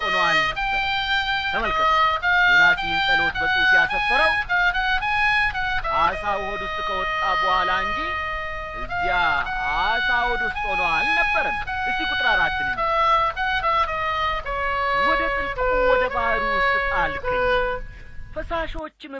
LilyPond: \new Staff \with { instrumentName = "oboe" } { \time 4/4 \tempo 4 = 108 dis''4 g''2 dis''4 | f''4 g''4 fis''4 gis''4 | f''8 fis''8 gis''4 fis''8 e''8 dis''4~ | dis''1 |
f''4 fis''2 gis''4~ | gis''4 fis''2 e''4 | fis''8 e''8 dis''4 cis''2 | b'4 cis''2 b'4 | }